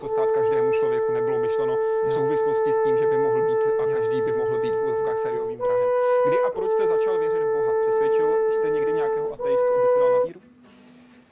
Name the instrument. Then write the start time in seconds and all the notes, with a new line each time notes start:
horn
0.00 A4
5.59 B4
6.55 A4
9.38 B4